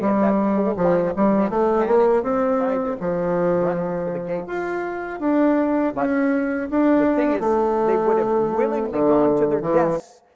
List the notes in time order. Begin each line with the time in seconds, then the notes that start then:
0.00 G3
0.76 F3
1.16 G3
1.50 A3
1.86 A#3
2.22 C4
3.00 F3
4.46 F4
5.20 D4
5.95 C#4
6.70 D4
7.39 A3
8.92 D3
9.61 E3